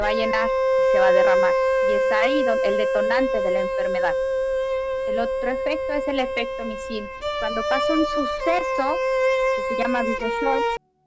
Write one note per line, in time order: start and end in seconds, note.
0.02 7.21 C5
7.21 8.39 D5
8.39 10.19 C5
10.19 10.77 A#4